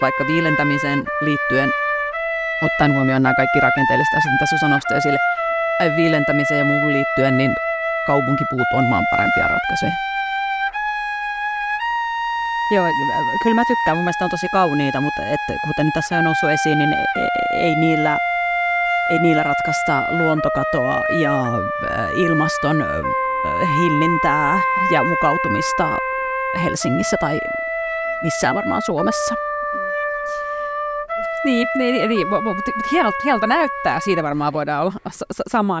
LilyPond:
\new Staff \with { instrumentName = "trumpet" } { \time 4/4 \tempo 4 = 56 c''4 d''4 e''4 f''8 a''8 | g''8 f''8 e''2. | f''4 g''4 gis''4 ais''4~ | ais''4 gis''2 g''4 |
f''2. dis''4 | d''4. c''2~ c''8~ | c''4 e''2 d''4~ | d''4 e''4 cis''2 | }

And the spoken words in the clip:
vaikka viilentämiseen liittyen, ottaen huomioon nämä kaikki rakenteelliset asiat, mitä Susa nosti esille, äh, viilentämiseen ja muuhun liittyen, niin kaupunkipuut on vaan parempia ratkaisuja. Joo, kyllä mä tykkään. Mun mielestä on tosi kauniita, mutta että, kuten nyt tässä on noussut esiin, niin ei, e, ei niillä, ei niillä ratkaista luontokatoa ja äh, ilmaston äh, hillintää ja mukautumista Helsingissä tai missään varmaan Suomessa. Mm. Niin, niin, niin mutta hienolta, hienolta näyttää, siitä varmaan voidaan olla samaa